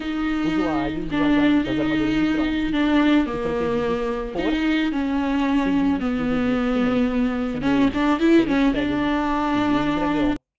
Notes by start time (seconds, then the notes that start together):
0.00 D#4
1.11 D4
1.64 D#4
2.72 D4
3.26 A#3
4.38 D#4
4.92 C#4
6.00 B3
7.61 C#4
7.94 D4
8.19 E4
8.46 C#4
8.74 D4